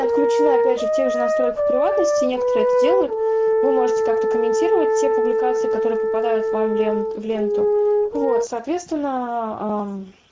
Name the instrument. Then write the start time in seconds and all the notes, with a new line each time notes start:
horn
0.00 A#4
0.77 D#5
1.56 D5
2.34 B4
3.08 A4
7.33 G#4
8.12 A#4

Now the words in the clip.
отключены, опять же, в тех же настройках приватности, некоторые это делают, вы можете как-то комментировать те публикации, которые попадают вам в ленту. Вот, соответственно,